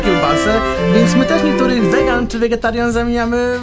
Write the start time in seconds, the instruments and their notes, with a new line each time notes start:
0.00 cello B3, viola D4, violin D5 F5
0.24 cello C4, viola E4, violin E5
0.53 viola G4, violin C5
0.76 cello F3, viola A4, violin D5
1.02 viola D4
1.24 cello G3, viola G4, violin B4
1.52 viola F4
1.76 cello C3, viola E4, violin G4 C5